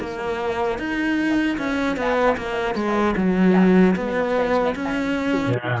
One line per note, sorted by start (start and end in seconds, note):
0.00 0.78 A#3
0.78 1.57 D#4
1.58 1.96 C#4
1.96 2.36 B3
2.37 2.75 A#3
2.75 3.14 G#3
3.16 3.95 F#3
3.95 4.74 B3
4.75 5.54 C#4